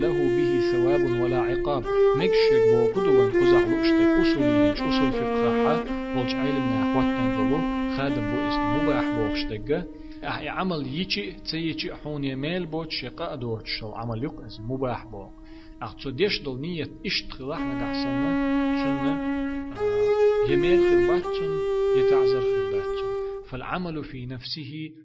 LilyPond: \new Staff \with { instrumentName = "viola" } { \time 4/4 \tempo 4 = 82 f'2~ f'8 g'8 a'4 | g'8 f'8 e'4 d'8 c'8 ais4 | c'2. d'4~ | d'4 dis'2.~ |
dis'1~ | dis'1 | cis'2. gis'4 | f'4 g'2. | }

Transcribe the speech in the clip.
له به ثواب ولا عقاب. مكشك بو كدو وين قزع لوشتك أصوليينش أصول فقه بولش علمنا أخواتنا دولو خادم بو اس مباح بوخشتك. عمل يجي تيجي حون يميل بوش شقاء دوتش عمل يق مباح بو. أقصى ديش دول نية اشتغلح نقحسنا تسنة يميل خربات تسنة يتعذر خرداتهم فالعمل في نفسه